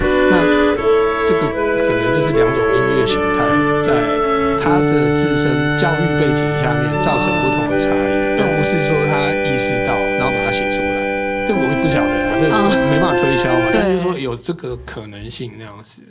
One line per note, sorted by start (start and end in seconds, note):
0.00 0.77 B3
0.00 0.76 D4
0.00 0.37 F#4
0.00 0.77 B4
0.37 0.75 G#4
0.75 1.54 A3
0.75 3.08 E4
0.75 1.52 A4
0.75 1.54 C#5
1.53 2.31 G#3
1.53 2.29 B4
1.53 2.33 B4
2.32 2.68 A3
2.32 7.68 A4
2.32 3.08 C#5
2.68 3.06 G3
3.06 3.45 F#3
3.06 4.22 D4
3.06 3.84 D5
3.48 3.84 D3
3.84 4.61 A3
3.84 4.61 E5
4.22 4.61 C#4
4.61 6.93 D3
4.61 11.52 D4
4.61 6.92 F#5
6.92 7.68 F#3
6.92 7.69 A5
7.68 11.52 G3
7.68 11.53 B4
7.68 13.08 G5
11.52 11.92 C4
11.52 11.90 E4
11.52 13.82 C5
11.90 12.30 D4
11.90 12.29 F4
12.30 12.68 E4
12.30 12.70 G4
12.69 13.08 C4
12.69 13.08 E4
13.08 13.82 F4
13.08 13.45 F4
13.08 13.46 A5
13.45 13.82 E4
13.45 13.82 G5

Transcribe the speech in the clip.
那这个可能就是两种音乐形态在他的自身教育背景下面造成不同的差异，哦，而不是说他意识到然后把它写出来的。这我不晓得啦，这没办法推敲嘛。哦、但是说有这个可能性那样子。